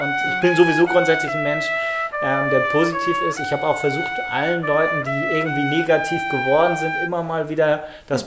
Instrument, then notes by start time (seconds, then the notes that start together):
trumpet
0.00 F#5
0.41 G#5
0.86 F#5
1.27 E5
2.11 D5
2.92 C#5
3.36 F#5
4.62 D5
5.05 E5
5.45 F#5
5.88 G5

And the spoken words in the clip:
Und ich bin sowieso grundsätzlich ein Mensch, ähm, der positiv ist. Ich habe auch versucht, allen Leuten, die irgendwie negativ geworden sind, immer mal wieder das